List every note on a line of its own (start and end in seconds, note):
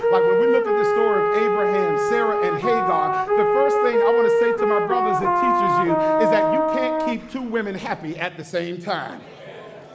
0.00 0.65 A#4
0.65 2.61 G#4
2.62 3.27 F#4
3.27 3.92 G#4
3.92 4.57 A#4
4.57 4.89 G#4
4.89 5.21 F#4
5.23 5.87 F4
5.87 7.17 D#4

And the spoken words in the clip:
Like when we look at the story of Abraham, Sarah, and Hagar, the first thing I want to say to my brothers it teaches you is that you can't keep two women happy at the same time.